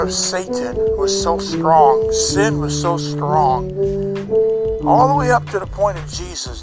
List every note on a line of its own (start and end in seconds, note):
0.00 0.47 F#3
0.47 0.73 B3
0.74 0.97 A3
0.97 1.47 G3
1.48 1.74 E3
1.77 2.28 A3
2.28 3.26 D3
3.26 3.75 F#3
3.75 4.26 G3
4.29 4.80 A3
4.80 5.31 D3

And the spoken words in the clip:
of Satan was so strong, sin was so strong, all the way up to the point of Jesus